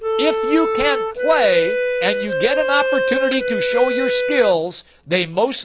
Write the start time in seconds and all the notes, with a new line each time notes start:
0.00 A4
1.15 B4
2.27 C5
3.40 B4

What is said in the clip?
If you can play and you get an opportunity to show your skills, they most